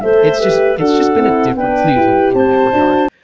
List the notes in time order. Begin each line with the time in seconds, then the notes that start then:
0.00 A3 A4 C5 E5
0.39 G4 B4
0.77 D4 F#4 A4 F#5
1.16 C4 E4
1.56 B3 D4 B4 G5
1.95 E4 G4
2.33 C4 C5 A5
2.72 D4 F#4